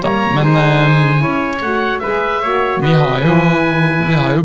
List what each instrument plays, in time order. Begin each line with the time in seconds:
0.00 double bass G3, saxophone A#3, trumpet C#5, oboe A#5
0.39 double bass G#3, saxophone D#4, trumpet C5, oboe G#5
1.17 double bass C#4, saxophone E4, trumpet C#5
1.61 double bass A3, saxophone F#4, oboe F#5
1.99 double bass G#3, saxophone G#4, trumpet B4, oboe E5
2.41 double bass A#3, saxophone F#4, trumpet C#5
2.81 double bass B3, trumpet B4, oboe D#5
3.20 double bass E3, saxophone E4, oboe G#5
4.01 double bass E4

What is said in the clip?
da. Men vi har, jo, vi har jo